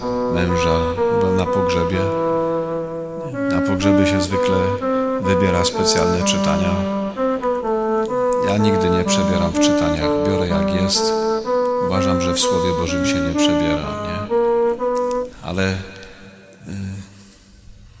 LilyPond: \new Staff \with { instrumentName = "bassoon" } { \time 4/4 \tempo 4 = 126 b,4 b4 ais4 b4 | e2. cis'4 | d'4 b4 c'4 b4 | a4 g2 c'8 b8 |
a4 b4 a4 g4 | d'4 d4 g4 a4 | b4 c'4 b4 cis'4 | d'4 gis4 ais4 b4 | }